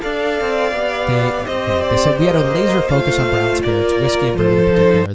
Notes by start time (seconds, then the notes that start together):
0.00 D4 A4 D5 F5
0.40 C4
0.72 B3 G4
1.45 C4 C5 D#5
1.82 D5
2.16 A#3 D#5
2.88 A3 F4 F5
3.62 A#3 A#4 D5
4.33 F3 A4 C5
4.71 D#4